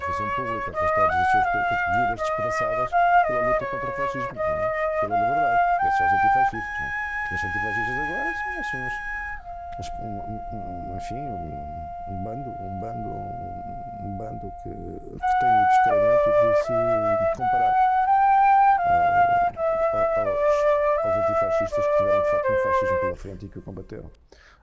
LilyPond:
\new Staff \with { instrumentName = "flute" } { \time 4/4 \tempo 4 = 83 cis''4 dis''8 fis''8 f''4 dis''4 | f''8 dis''8 cis''4 dis''4 f''4 | g''4 gis''2.~ | gis''4 f''2.~ |
f''1~ | f''4 fis''4 d''4 e''4 | fis''4 g''4 f''4 e''4 | d''4 e''4 d''4 c''4 | }